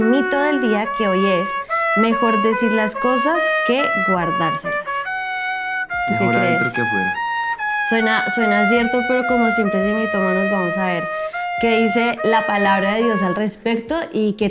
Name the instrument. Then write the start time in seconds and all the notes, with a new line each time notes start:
trumpet
0.00 F#4
0.83 C#5
1.68 E5
2.10 C#5
2.51 B4
2.94 C#5
3.33 D#5
3.77 E5
4.20 C#5
4.63 D5
4.85 C#5
5.04 F#5
5.89 F5
6.73 G#5
7.15 A#5
7.58 G#5
7.98 F#5
8.40 F5
8.81 F#5
9.22 F5
9.64 D#5
11.32 F5
12.17 D#5
12.99 C#5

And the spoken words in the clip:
mito del día que hoy es mejor decir las cosas que guardárselas. Mejor adentro que afuera. Suena, suena cierto, pero como siempre sin mitómanos vamos a ver qué dice la palabra de Dios al respecto y qué